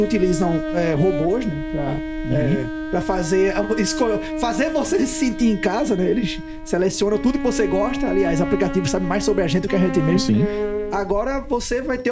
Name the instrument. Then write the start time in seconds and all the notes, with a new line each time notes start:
viola
0.00 D#4
0.96 D4
1.27 D#4
7.11 C#4
9.66 C4
10.34 G#3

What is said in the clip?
utilizam é, robôs, né? Pra, é, pra fazer, esco- fazer você se sentir em casa, né? Eles selecionam tudo que você gosta. Aliás, aplicativos sabem mais sobre a gente do que a gente mesmo. Sim. Agora você vai ter